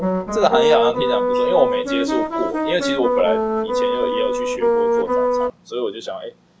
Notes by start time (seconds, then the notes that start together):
0.00 F#3
0.26 G#3
0.49 A#3
0.93 B3
1.84 C#4
2.07 D#4
2.29 E4
2.52 D#4
2.79 C#4
3.01 B3
3.22 A3
3.66 B3
4.59 A#3
5.06 B3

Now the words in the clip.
这个行业好像听起来不错，因为我没接触过，因为其实我本来以前又也有去学过做早餐，所以我就想，哎，